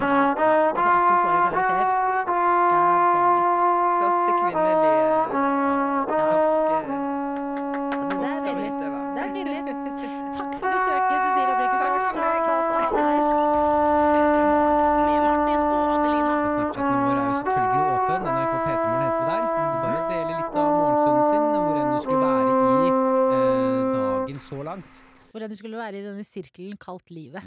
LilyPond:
\new Staff \with { instrumentName = "trombone" } { \time 4/4 \tempo 4 = 79 cis'8 dis'8 f'4 fis'4 f'4~ | f'2 dis'4 cis'4 | dis'4 cis'2.~ | cis'2 fis'2 |
e'4 d'2.~ | d'2 cis'4 fis'4 | e'2. d'4~ | d'4 c'2. | }